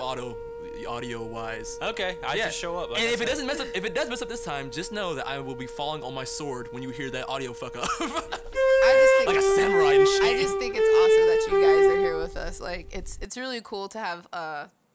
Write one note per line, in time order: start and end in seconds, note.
0.00 8.52 A#4
8.54 9.25 C5
9.25 10.73 G4
10.74 11.48 A4
11.49 12.23 G4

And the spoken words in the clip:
auto audio wise. Okay, I just show up. like and I if it doesn't mess up, if it does mess up this time, just know that I will be falling on my sword when you hear that audio fuck up, I just think like a it's samurai in shame. I just think it's awesome that you guys are here with us. Like it's it's really cool to have uh